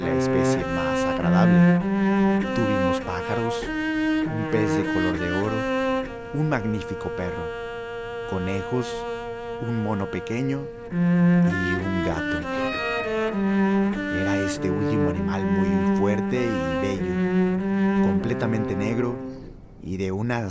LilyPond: \new Staff \with { instrumentName = "cello" } { \time 4/4 \tempo 4 = 99 c4 c'4 f4 g4 | c'4 ais4 dis'4 dis4 | dis'8 d'8 c'4 ais2~ | ais1~ |
ais2 f4 f'8 e'8 | d'8 c'8 ais8 a8 g4 d'4 | d4 g2 c'4 | fis4 g4 c2 | }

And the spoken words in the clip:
la especie más agradable. Tuvimos pájaros, un pez de color de oro, un magnífico perro, conejos, un mono pequeño y un gato. Era este último animal muy fuerte y bello, completamente negro y de una